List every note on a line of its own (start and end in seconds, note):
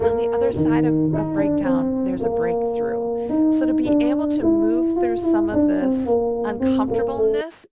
0.00 0.54 A#3
0.56 1.11 D#3
1.13 1.35 D#4
1.35 1.63 D4
1.63 2.18 C4
2.20 3.29 A#3
3.29 3.84 D#4
3.85 4.40 D4
4.42 4.96 E4
4.96 5.22 F4
5.22 5.50 E4
5.53 5.80 D4
5.80 6.05 C4
6.05 6.60 A#3
6.60 6.87 C4
6.90 7.16 A#3
7.16 7.41 A3